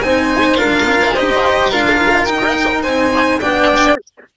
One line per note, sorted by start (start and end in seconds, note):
0.00 0.56 C4
0.00 0.57 D#4
0.00 0.59 C5
0.00 0.56 G#5
0.56 1.12 D4
0.56 1.14 F4
0.56 1.13 A#4
0.56 1.13 F5
1.13 1.72 D#4
1.13 1.72 G4
1.13 1.70 C5
1.13 1.71 D#5
1.70 2.27 D4
1.70 2.27 F4
1.70 2.82 A#4
1.70 2.25 F5
2.25 3.40 D#4
2.25 2.84 D#4
2.25 2.81 G5
2.82 3.40 C4
2.82 3.39 C5
2.82 3.39 G#5
3.40 3.95 B3
3.40 3.95 D4
3.40 3.95 D5
3.40 3.95 G5